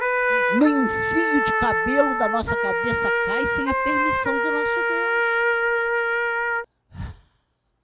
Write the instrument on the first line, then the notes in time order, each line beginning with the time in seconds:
trumpet
0.00 B4
0.64 A4
2.47 A#4
3.65 C5
4.24 A#4